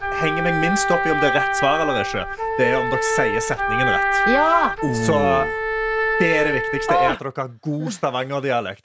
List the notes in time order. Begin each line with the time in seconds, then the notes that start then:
0.00 G4
2.37 A4
3.56 G4
4.77 A4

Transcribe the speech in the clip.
henger meg minst opp i om det er rett svar eller ikke. Det er om dere sier setningen rett. Ja! Så det er det viktigste. er at dere har god stavangerdialekt.